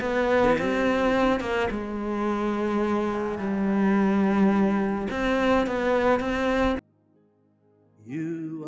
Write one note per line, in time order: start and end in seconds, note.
0.00 0.57 B3
0.57 1.40 C4
1.40 1.68 A#3
1.70 3.38 G#3
3.38 5.08 G3
5.10 5.66 C4
5.67 6.19 B3
6.19 6.76 C4